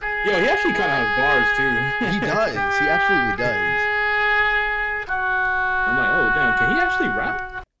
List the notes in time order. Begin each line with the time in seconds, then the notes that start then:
0.01 G#4
2.54 G4
3.36 G#4
5.07 F#4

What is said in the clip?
Yo, he actually kind of has bars too. He does. he absolutely does. I'm like, oh damn, can he actually rap?